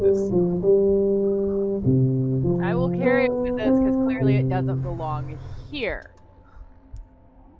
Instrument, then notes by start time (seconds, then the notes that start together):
tuba
0.00 G3
0.31 F3
0.62 G3
1.84 C3
2.43 F3
3.01 B3
3.64 C4
4.19 C3